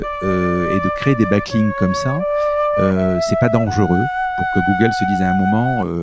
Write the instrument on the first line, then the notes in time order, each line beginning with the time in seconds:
flute
0.01 D5
1.48 C#5
2.19 D5
2.93 E5
3.65 F#5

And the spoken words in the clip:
et de créer des backlinks comme ça, c'est pas dangereux pour que Google se dise à un moment,